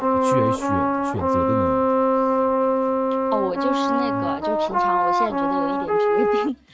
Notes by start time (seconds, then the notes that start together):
0.00 C4
0.58 C#4
1.20 C4
3.53 C#4
4.40 D#4
4.72 F4
5.30 C#4
5.87 G#4